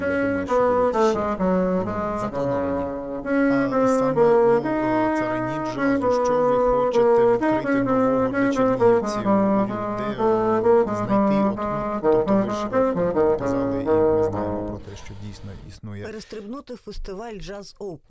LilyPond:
\new Staff \with { instrumentName = "bassoon" } { \time 4/4 \tempo 4 = 130 cis'4 b4 a8 gis8 fis4 | gis4 cis2 cis'4 | c'4 ais4 dis'2~ | dis'8 cis'8 b2 ais4 |
dis'8 cis'8 c'4 cis'8 c'8 ais8 gis8 | g4 gis4 a4 ais8 gis8 | g4 gis4 dis8 g8 gis8 c'8 | f8 dis8 cis4 dis4 gis,4 | }